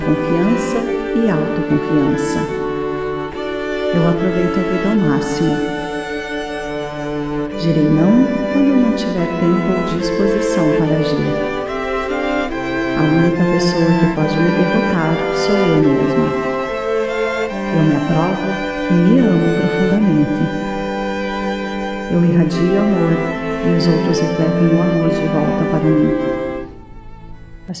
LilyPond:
<<
  \new Staff \with { instrumentName = "violin" } { \time 4/4 \tempo 4 = 72 b'4 a'2. | d''4 e''4 fis''2~ | fis''4 d''2 e''4 | c''4 d''4 e''8 f''8 g''4 |
a''4 g''4 f''4 e''4~ | e''8 f''8 g''2 fis''4 | g''2. e''4~ | e''4 d''2 c''4 | }
  \new Staff \with { instrumentName = "violin" } { \time 4/4 g'2 fis'8 e'8 fis'4 | a'1~ | a'4 b'2. | a'4. g'4. c''4~ |
c''4 b'4 d''4 c''4~ | c''2 b'4 a'4 | b'2. g'4 | a'2 g'2 | }
  \new Staff \with { instrumentName = "viola" } { \time 4/4 d'1 | fis'4 e'4 d'2~ | d'2. b4 | e'4 d'4 c'8 d'8 e'4 |
f'8 e'8 d'4 g'2 | a'4 d'2.~ | d'2. c'4~ | c'2 b4 e'4 | }
  \new Staff \with { instrumentName = "cello" } { \time 4/4 b8 c'8 d'2 d4 | d'4 cis'4 d'2 | d4 g2 gis4 | a4 b4 c'4 c4 |
f4 g4 b4 c'4 | a4 g8 c'8 d'4 d4 | g2. c'8 b8 | a8 g8 f4 g4 c4 | }
>>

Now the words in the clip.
confiança e autoconfiança. Eu aproveito a vida ao máximo Direi não quando não tiver tempo ou disposição para agir. A única pessoa que pode me derrotar sou eu mesma. Eu me aprovo e me amo profundamente. Eu irradio amor e os outros refletem o amor de volta para mim. As